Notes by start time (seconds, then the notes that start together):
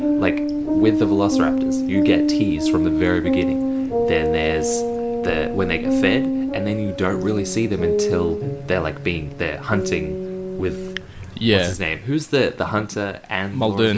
0.00 D4
0.66 D#4
1.30 C4
1.93 D4
2.56 D#4
3.23 C4
3.90 A#3
5.84 C4
6.47 C#4
7.11 F#3
7.76 G#3
8.41 C#3
9.70 F#3